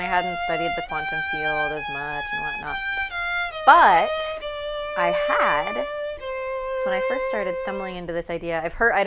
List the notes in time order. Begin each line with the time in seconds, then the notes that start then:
0.00 F5
0.88 G5
1.75 G#5
2.66 G5
3.10 F5
3.51 D#5
4.41 D5
6.20 C5